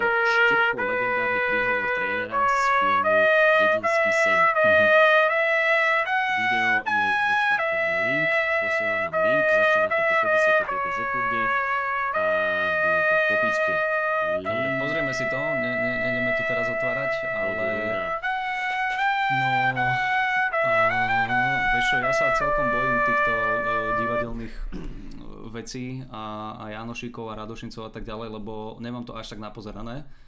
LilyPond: \new Staff \with { instrumentName = "trumpet" } { \time 4/4 \tempo 4 = 79 ais'4 b'2 cis''4 | dis''4 e''4 dis''4 e''4 | fis''4 gis''4 e''2 | dis''4 e''8 dis''8 cis''2 |
dis''2. e''4~ | e''1 | fis''4 g''4 fis''4 e''8 fis''16 g''16 | fis''4 e''8 d''2~ d''8 | }